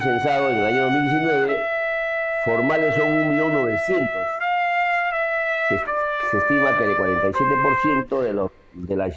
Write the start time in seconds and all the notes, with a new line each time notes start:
0.00 F#5
1.47 E5
4.40 F5
5.12 E5
5.86 D5
7.34 C5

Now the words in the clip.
censado en el año 2019, formales son 1.900.000. Se estima que el 47% de, los, de las